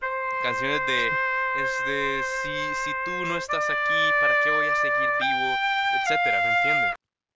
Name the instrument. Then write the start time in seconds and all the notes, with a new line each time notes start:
trumpet
0.02 C5
3.48 D5
5.20 G5
6.06 F5